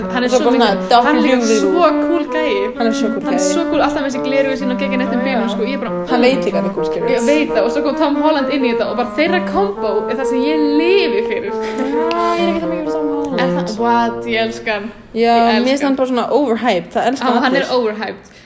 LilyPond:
\new Staff \with { instrumentName = "bassoon" } { \time 4/4 \tempo 4 = 131 fis8 gis8 ais8 fis8 b4 cis'4 | d'4 b4 cis'4 d'4~ | d'4 d4 g2~ | g8. f8 dis8 f8 g8 dis8 ais8.~ |
ais16 dis4 dis'8 d'8 c'8 ais8 gis8.~ | gis16 g4 a4 ais4.~ ais16~ | ais4 a4 ais8 a8 g8 f8 | dis4 f4 ais,2 | }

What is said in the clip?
hann er svo svo bara svona mikið hann er líka svo cool gæi hann er svo cool hann er gæi, svo cool, alltaf með þessi gleru sín og gegin eftir Ó, bílum sko, ég bara hann veit líka hann er cool skilur, ég veit það og svo kom Tom Holland inn í þetta og bara þeirra kombo er það sem ég lifi fyrir. Já, ég er er já, mér finnst hann bara svona overhyped, það elskar hann, hann er overhyped.